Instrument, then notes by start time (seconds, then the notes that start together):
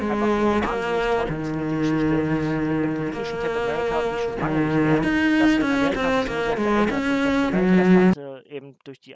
cello
0.00 G#3
0.64 A#3
1.28 D#3
3.12 A#3
4.41 D#3
5.03 D#4
5.61 C#4
5.95 C4
6.26 A#3
6.57 G#3
6.90 C#4
7.52 F#3